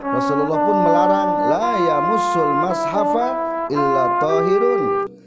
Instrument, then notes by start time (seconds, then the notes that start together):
trombone
0.00 C#4
0.51 D4
1.61 F4
2.68 E4
2.94 D4
3.18 E4
3.75 F4
4.28 G4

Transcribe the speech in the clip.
Rasulullah pun melarang la ya musul mashafa illa tahirun.